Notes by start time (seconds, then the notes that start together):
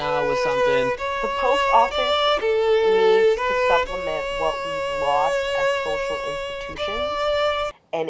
0.00 B4
0.98 C#5
1.91 D5
2.41 A4
3.37 B4
3.85 C#5
6.77 D5